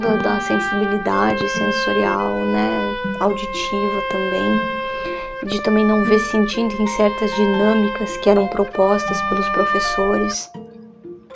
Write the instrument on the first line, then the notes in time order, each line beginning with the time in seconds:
oboe
0.00 G4
1.11 C5
2.18 B4
3.28 C5
5.45 D5
6.53 C5
8.72 D5